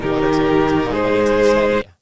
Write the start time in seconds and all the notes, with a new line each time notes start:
0.00 D#3 D#4 G4 A#4
0.89 G#3 G#4 C5